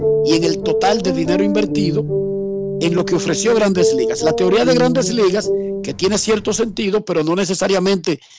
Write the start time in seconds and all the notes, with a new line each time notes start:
0.00 A3
0.41 G3
0.62 A3
0.82 A#3
1.03 C4
1.25 D4
1.67 D3
2.07 G3
3.76 A3
4.20 A#3
4.61 E3
5.01 F#3
5.44 G3